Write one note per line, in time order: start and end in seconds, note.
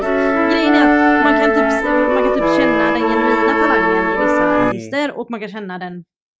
0.00 0.59 C#4
0.00 0.32 F#4
0.00 2.36 A4
0.00 0.59 E5
0.33 0.62 E4
0.61 1.20 D4
0.61 1.50 D4
0.61 1.22 F#5
1.20 1.78 A3
1.20 1.81 E5
1.51 1.80 C#4
1.81 2.37 B3
1.81 2.07 D4
1.81 2.98 D5
2.07 2.37 F#4
2.37 2.96 E3
2.37 4.15 E4
2.37 2.99 G#4
2.98 4.14 A3
2.98 4.47 A4
2.98 4.15 C#5
4.14 4.72 B3
4.14 4.72 D4
4.14 4.72 D5
4.49 4.72 G#4